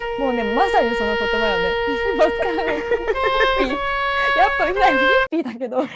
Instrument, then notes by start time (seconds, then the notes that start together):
oboe
0.00 A#4
3.13 C5
3.68 C#5
4.75 C5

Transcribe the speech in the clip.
うもうねまさにその言葉よね。今からのヒッピーぱ未来はヒッピーだけど。